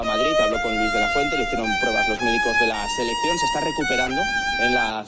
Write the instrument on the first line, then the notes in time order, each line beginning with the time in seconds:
violin
0.03 D#5
0.53 F5
1.62 G5
2.19 G#5
2.73 A#5
3.80 F#5
4.09 G5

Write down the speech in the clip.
a Madrid, habló con Luis de la Fuente, le hicieron pruebas los médicos de la selección, se está recuperando en la